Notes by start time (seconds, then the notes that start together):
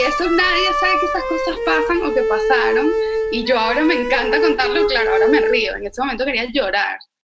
0.00 D5
0.23 E5
0.39 D5
1.16 C5
1.55 A#4
1.94 A4
3.45 B4
4.19 A4
4.59 G#4
4.95 A4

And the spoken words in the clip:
eso nadie sabe que esas cosas pasan o que pasaron. Y yo ahora me encanta contarlo, claro, ahora me río. En ese momento quería llorar.